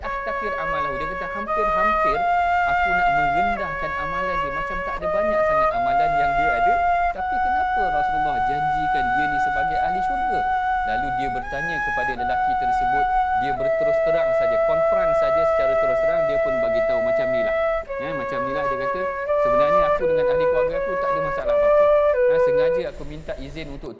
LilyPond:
\new Staff \with { instrumentName = "flute" } { \time 4/4 \tempo 4 = 84 cis''2 dis''4 f''4~ | f''4 cis''2 dis''4 | f''2 fis''2~ | fis''1 |
gis''4 fis''2 e''4~ | e''1~ | e''4 cis''2 d''4 | b'4 cis''4 d''4 b'4 | }